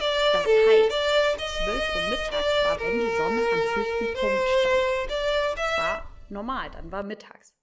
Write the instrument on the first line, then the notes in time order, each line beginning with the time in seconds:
violin
0.00 D5
0.45 A4
0.90 D5
1.38 D#5
2.31 D5
2.78 A#4
4.14 C5
5.09 D5
5.56 E5